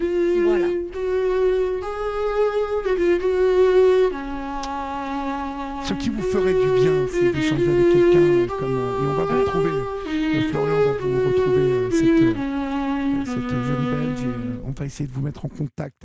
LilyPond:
\new Staff \with { instrumentName = "viola" } { \time 4/4 \tempo 4 = 131 f'2 fis'2 | gis'2~ gis'16 fis'16 f'8 fis'4~ | fis'4 cis'2.~ | cis'4. fis'2 f'8 |
dis'8 f'2 g'4.~ | g'2 dis'4 gis'4 | fis'2 e'4 cis'4~ | cis'4 b2. | }